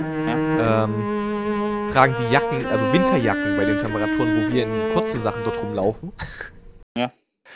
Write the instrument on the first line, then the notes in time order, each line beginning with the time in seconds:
cello
0.00 D#3
0.66 G#3
1.95 A#3
2.63 C4
3.21 D4
3.87 D#4
4.50 A3
5.16 A#3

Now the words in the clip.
Ja. ähm, tragen die Jacken, also, Winterjacken bei den Temperaturen, wo wir in kurzen Sachen dort rumlaufen. Ja.